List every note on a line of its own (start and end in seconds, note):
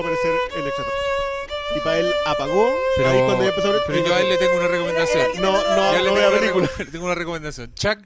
0.00 0.49 B4
0.50 1.47 C#5
1.49 2.44 D5
2.44 3.42 C5
3.43 3.89 D5
3.89 4.87 C5
4.87 5.35 B4
5.37 5.82 D5
5.82 6.80 C5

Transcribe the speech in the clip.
a aparecer el extraterrestre. Y para él apagó Pero, ahí cuando ya empezó a aparecer- pero y no yo a él le tengo una recomendación. No, no. Yo le no tengo, una tengo una recomendación. Chuck